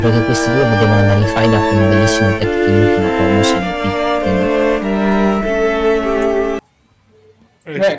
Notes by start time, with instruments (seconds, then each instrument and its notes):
0.00 cello A#3, viola E4, violin D5 G5
0.62 viola D4
1.20 cello A3, viola E4, violin C#5 A5
1.80 violin G5
2.39 cello D4, viola F4, violin A4 F5
3.01 cello C4, viola E4
3.60 cello A#3, viola D4, violin D5
4.21 cello A3, violin C5
4.80 cello G3, violin A#4 E5
5.42 cello A3, viola C#4, violin A4
6.03 violin G4